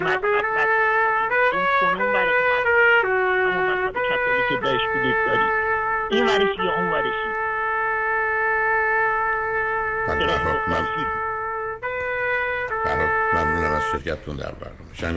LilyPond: \new Staff \with { instrumentName = "trumpet" } { \time 4/4 \tempo 4 = 137 fis'8 gis'8 a'2 b'8 cis''8~ | cis''8 b'4. ais'4 fis'4~ | fis'4 b'4. a'4.~ | a'2 g'4 a'4~ |
a'1~ | a'1~ | a'2. b'4~ | b'4 a'2. | }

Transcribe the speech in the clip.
مذهب مذهب کتیده کدوم کنون تو مذهب؟ همون مذهب کاتولیک بهش بلیف داری. این ورشی یا اون ورشی؟ برای ممنونم از شرکتتون در برنامه. شنگ